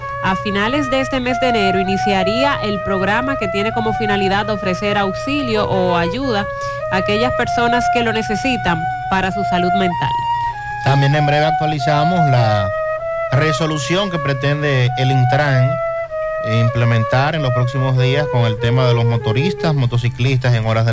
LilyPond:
\new Staff \with { instrumentName = "flute" } { \time 4/4 \tempo 4 = 97 cis''4 dis''4 f''4 fis''8 e''8 | dis''4. e''8 fis''4 dis''4~ | dis''4 b'4 cis''4 dis''4 | f''4 fis''2 f''4 |
ais''4 gis''4 fis''4 f''4 | dis''4 e''8 dis''8 cis''2 | fis''4 e''4 dis''4 cis''4 | dis''8 cis''8 b'4 ais'4 gis'4 | }